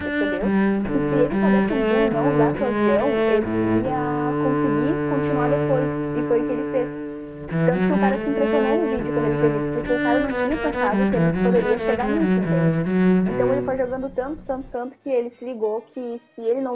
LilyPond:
\new Staff \with { instrumentName = "cello" } { \time 4/4 \tempo 4 = 140 d'4 g4 d4 g4 | a4 d4 gis4 a4 | a,4 d2.~ | d1~ |
d4. e8 fis8 g8 a4~ | a4 d2 d'4 | b8 ais8 b8 g8 e8 fis8 b8 a8 | gis8 fis8 e4 fis4 b,4 | }